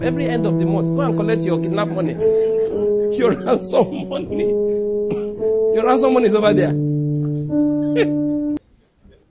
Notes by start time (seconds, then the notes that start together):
0.00 E3
2.15 A3
2.72 G#3
3.18 F#3
4.29 G#3
5.38 A3
6.43 D3
7.49 D4